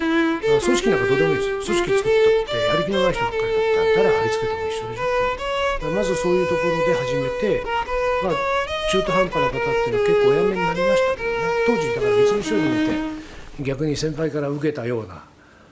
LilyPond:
\new Staff \with { instrumentName = "violin" } { \time 4/4 \tempo 4 = 145 e'4 a'8 f'8 g'2 | f'8 g'8 a'4 d''4 c''8 ais'8 | a'1 | b'4 cis''4 b'2~ |
b'2~ b'8 ais'8 b'4 | cis''4 dis''4 cis''8 b'8 ais'4 | gis'4. ais'8 c''4 ais'4~ | ais'4 gis'4 dis'2 | }